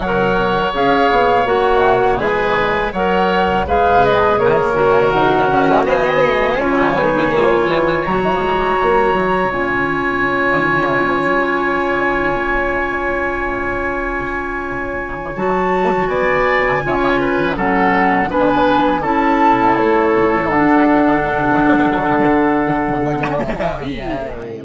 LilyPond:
<<
  \new Staff \with { instrumentName = "flute" } { \time 4/4 \tempo 4 = 82 fis''4 f''4 fis''4 gis''4 | fis''4 f''8 dis''8 cis''4 fis''4 | gis''2. ais''4~ | ais''4 gis''2.~ |
gis''1~ | gis''4 a''4 gis''2 | fis''4 gis''4 a''4 cis''4 | fis''1 | }
  \new Staff \with { instrumentName = "oboe" } { \time 4/4 cis''2. b'4 | cis''4 b'4 ais'2 | dis''4 cis''2.~ | cis''1~ |
cis''1~ | cis''2 d''4 cis''8 b'8 | a'4 b'4 a'2~ | a'1 | }
  \new Staff \with { instrumentName = "clarinet" } { \time 4/4 ais'4 gis'4 fis'4 gis'4 | ais'4 gis'4. fis'4.~ | fis'4 f'8 dis'8 f'4 fis'4~ | fis'4 f'2.~ |
f'1~ | f'4 fis'2 f'4 | cis'4 d'4 e'2 | d'1 | }
  \new Staff \with { instrumentName = "bassoon" } { \time 4/4 fis4 cis'8 b8 ais4 gis4 | fis4 gis4 ais4 dis'8 cis'8 | b4 cis'8 b8 ais8 e8 fis8 gis8 | ais8 fis8 cis'2.~ |
cis'1~ | cis'4 fis4 b4 cis'4 | fis4 b4 cis'4 a4 | d'2 d2 | }
>>